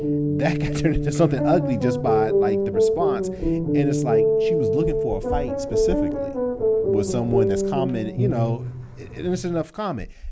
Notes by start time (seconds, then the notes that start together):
0.00 D3
1.37 D4
1.59 C#4
1.80 B3
2.05 A3
2.28 G3
2.73 A3
2.98 G3
3.17 F#3
3.41 E3
3.65 D3
4.07 A3
5.23 B3
5.47 C#4
5.71 A3
5.89 D4
6.13 C#4
6.34 B3
6.59 A3
6.83 G3
7.06 F#3
7.30 G3
7.74 F#3
8.16 B2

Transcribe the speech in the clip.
that got turned into something ugly just by like the response. And it's like she was looking for a fight specifically with someone that's commented, you know, and it's enough comment.